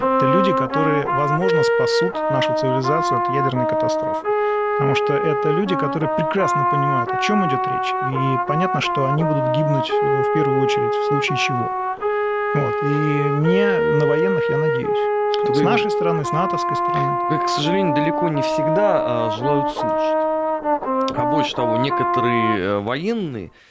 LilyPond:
\new Staff \with { instrumentName = "trombone" } { \time 4/4 \tempo 4 = 85 c'4 cis'8 f'8 ais'4 dis'4 | f'4 dis'4 gis'2 | cis'8 dis'8 f'4 fis'4. f'8 | fis'8 f'8 dis'4 gis'2 |
fis'4 gis'2 ais'4~ | ais'4 gis'2 f'4~ | f'4 d'4 dis'4. d'8 | dis'4~ dis'16 d'16 c'8 d'8 dis'8 f'4 | }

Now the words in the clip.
это люди, которые, возможно, спасут нашу цивилизацию от ядерной катастрофы. Потому что это люди, которые прекрасно понимают, о чем идет речь. И понятно, что они будут гибнуть в первую очередь в случае чего. Вот. И мне на военных я надеюсь. Только, с нашей стороны, с натовской стороны. Только, к сожалению, далеко не всегда а, желают слушать. А больше того, некоторые э, военные